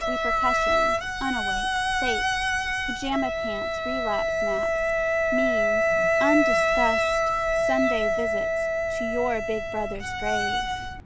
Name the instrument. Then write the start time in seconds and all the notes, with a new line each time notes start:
violin
0.00 E5
1.00 F#5
3.11 E5
9.99 F#5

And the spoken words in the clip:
repercussions, unawake, baked, pajama pants, relapse naps, means undiscussed Sunday visits to your big brother's grave,